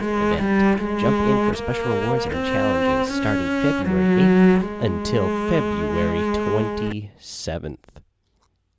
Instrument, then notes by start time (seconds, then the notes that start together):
cello
0.00 G#3
0.39 G3
0.78 G#3
1.53 A#3
2.32 C4
3.08 C#4
3.85 F#3
4.60 G#3